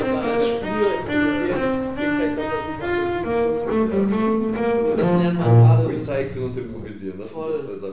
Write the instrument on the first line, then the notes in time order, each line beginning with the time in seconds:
double bass
0.00 C4
0.21 A#3
0.62 D#4
1.08 D4
1.54 C4
1.96 D4
2.37 D#4
2.81 F4
3.24 A#3
3.70 A3
3.90 G3
4.11 A3
4.56 A#3
5.01 F3
5.43 A#2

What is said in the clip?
man mal als Sprüher improvisieren. Auf jeden Fall, ich glaube, da sind wir alle Kings drin. Ja. So, Okay. das lernt man gerade. Recyceln und improvisieren, das voll sind so zwei Sachen.